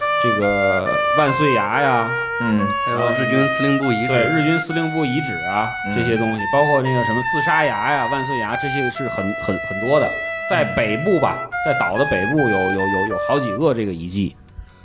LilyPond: \new Staff \with { instrumentName = "trumpet" } { \time 4/4 \tempo 4 = 141 d''4 f''4 d''4 c''4 | ais'2 cis''4 dis''4~ | dis''4 f''2 fis''4~ | fis''2~ fis''8 g''8 a''4 |
ais''4 a''4 ais''2 | g''4 e''2.~ | e''2. f''4 | gis''4 g''4 a''8. d''4~ d''16 | }